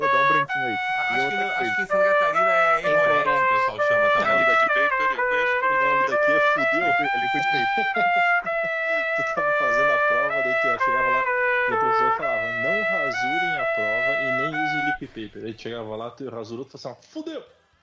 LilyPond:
\new Staff \with { instrumentName = "trumpet" } { \time 4/4 \tempo 4 = 128 cis''4 fis''2. | d''4 e''4 d''4 c''4 | d''4 e''4 d''8 c''8 b'4 | c''4 d''4 e''8 f''8 g''4~ |
g''4 f''4 e''2 | d''2 e''4 c''4 | b'4 a'4 e''2 | fis''4 e''2 fis''4 | }